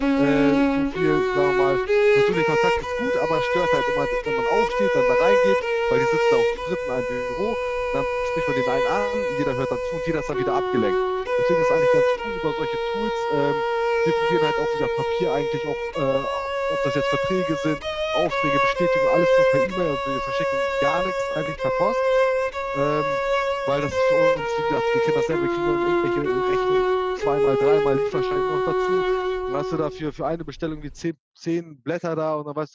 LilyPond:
\new Staff \with { instrumentName = "violin" } { \time 4/4 \tempo 4 = 64 cis'4 fis'4 gis'8 ais'8 b'4~ | b'8 ais'8 b'4 ais'4 b'4~ | b'2. fis'4 | b'4 ais'2.~ |
ais'4 cis''2 dis''8 cis''8 | c''4 cis''2 c''4 | cis''4. c''8 ais'4 f'4 | fis'4 gis'4 fis'2 | }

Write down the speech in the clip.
äh, so viel, sagen wir mal, persönlicher Kontakt ist gut, aber stört halt immer, wenn man aufsteht, dann da reingeht, weil die sitzen auch zu dritt in einem Büro. Dann spricht man den einen an, jeder hört dann zu und jeder ist dann wieder abgelenkt. Deswegen ist es eigentlich ganz cool über solche Tools. Ähm, wir probieren halt auch, wie gesagt, Papier eigentlich auch, äh, ob das jetzt Verträge sind, Aufträge, Bestätigungen, alles nur per E-Mail. Also wir verschicken gar nichts eigentlich per Post. Ähm, weil das für uns, wie gesagt, wir kennen das selber, wir kriegen dann irgendwelche Rechnungen zweimal, dreimal Lieferscheine noch dazu. Dann hast du dafür für eine Bestellung wie zehn, zehn Blätter da und dann weißt